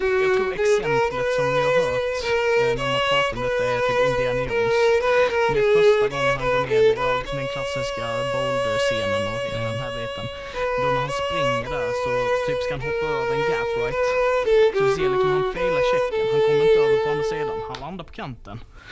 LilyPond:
\new Staff \with { instrumentName = "violin" } { \time 4/4 \tempo 4 = 108 fis'4 gis'8 ais'8 b'2 | ais'4 cis''4 b'2 | ais'4 b'8 ais'8 gis'4 cis''8 b'8 | a'8 b'8 cis''2.~ |
cis''2. b'4 | cis''4 b'2 ais'4~ | ais'4 b'4 a'8 g'8 fis'4 | b'4 a'2. | }